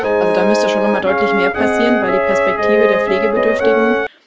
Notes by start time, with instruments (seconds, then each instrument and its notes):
0.00 tuba G#3, trombone D#4, horn C5, trumpet G#5
1.02 tuba C#4, trombone C#4, horn G#4, trumpet F5
1.53 tuba C4, trombone G#4, horn D#5, trumpet F#5
2.04 tuba C#4, horn C#5, trumpet E5
2.57 tuba G#3, horn C5, trumpet D#5
3.06 tuba C#4, horn C#5, trumpet E5
3.35 tuba B3, trumpet D#5
3.59 tuba A3, trombone C#4, trumpet F#5